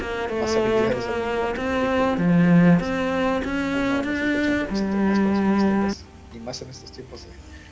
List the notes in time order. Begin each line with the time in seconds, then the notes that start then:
0.00 A#3
0.29 A3
0.92 A#3
1.56 C4
2.17 F3
2.79 C4
3.44 C#4
4.03 D4
4.69 G3